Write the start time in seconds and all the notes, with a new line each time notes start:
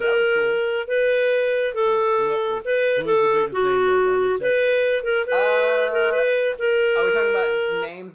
0.00 A#4
0.87 B4
1.74 A4
2.64 B4
3.05 A4
3.52 F#4
4.40 B4
5.03 A#4
5.26 B4
5.92 A#4
6.12 B4
6.59 A#4